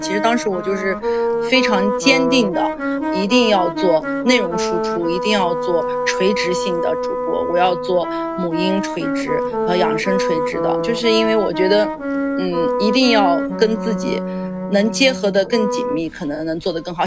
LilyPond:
\new Staff \with { instrumentName = "bassoon" } { \time 4/4 \tempo 4 = 120 dis'4 gis4 ais4 b4 | e4 dis'8 cis'8 dis'8 b8 e'8 dis'8 | cis'8 b8 a4 b2~ | b1 |
e'4 dis'4 cis'8 b8 a4 | b4 e4 e'4 dis'4 | cis'4 b4 cis'4 fis4~ | fis2. b4 | }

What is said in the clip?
其实当时我就是非常坚定的，一定要做内容输出，一定要做垂直性的主播，我要做母婴垂直和养生垂直的，就是因为我觉得。嗯，一定要跟自己能结合的更紧密，可能能做得更好。